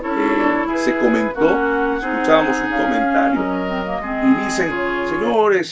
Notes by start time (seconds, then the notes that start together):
0.00 C#4 E4 A4 C#5
0.36 D4
0.66 E4 G#4 B4
1.34 A#3 C#4 F#4 F#5
2.00 C4 D#4 G#4
2.69 C#4 F5
3.02 C#4
3.34 F#3 A#4 D#5
3.67 C4
3.85 A#3
3.99 G#3 C4 G#4
4.66 C#3 F4 C#5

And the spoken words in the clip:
eh, se comentó, escuchábamos un comentario y dicen, señores,